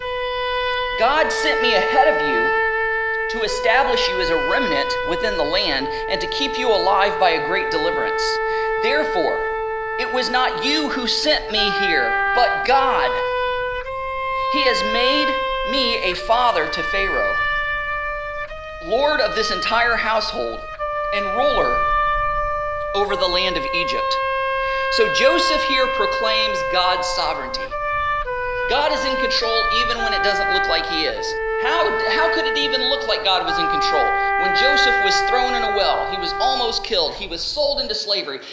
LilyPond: \new Staff \with { instrumentName = "oboe" } { \time 4/4 \tempo 4 = 52 b'4 a'2 b'4~ | b'4 a'2.~ | a'2 g'4 b'4 | c''2 d''2 |
dis''2 d''2 | c''1 | d''8 b'8 c''8 d''8 g'4 a'4~ | a'4 g'2. | }